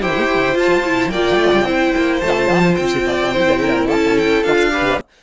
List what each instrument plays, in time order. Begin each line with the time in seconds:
0.00 cello E4, viola G4, violin C5 G5
0.53 viola F4, cello F4, violin A5
0.84 viola E4
1.09 cello A#3, viola F4, violin D5 G5
1.36 cello A3
1.52 cello G3
1.64 cello C4, viola E4, violin C5
1.96 cello A#3
2.20 cello A3, viola F4, violin A5
2.49 cello F3
2.75 cello C4, violin G5
3.05 violin D5
3.31 viola E4, violin C5
3.62 violin A#4
3.87 cello C#4, violin A4 A5
4.18 violin G5
4.43 cello D4, viola F4, violin F5
4.70 viola G4, violin B4